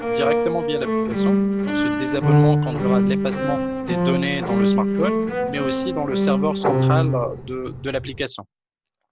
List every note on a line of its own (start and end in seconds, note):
0.00 0.83 A#3
0.84 1.12 A3
1.12 1.65 G3
1.65 2.21 D4
2.21 2.77 D3
2.78 3.33 G3
3.34 3.88 C4
3.88 4.43 F3
4.46 5.01 G3
5.01 5.29 A3
5.29 5.54 B3
5.54 6.09 C4
6.09 6.65 G3
6.67 7.23 C3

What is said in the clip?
directement via l'application. Donc ce désabonnement conduira à l'effacement des données dans le smartphone, mais aussi dans le serveur central de, de l'application.